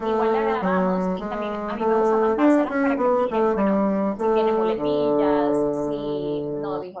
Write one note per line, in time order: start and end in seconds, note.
0.00 0.58 A3
0.61 1.19 F#3
1.19 1.78 G#3
1.78 2.37 A3
2.37 2.66 D4
2.69 2.96 C#4
2.96 3.26 B3
3.30 3.55 A3
3.55 4.14 G3
4.18 4.76 A3
4.76 6.83 D3